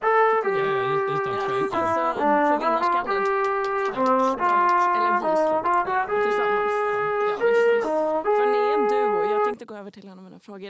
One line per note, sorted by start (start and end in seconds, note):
0.02 0.43 A4
0.43 1.72 G4
1.72 2.15 E4
2.19 2.60 D4
2.60 2.81 E4
2.81 3.02 F4
3.06 3.93 G4
3.94 4.37 C4
4.38 5.22 F4
5.22 5.63 D#4
5.63 5.85 F4
5.86 6.07 F#4
6.08 7.38 G#4
7.40 7.83 A#4
7.83 8.24 D#4
8.24 9.54 G#4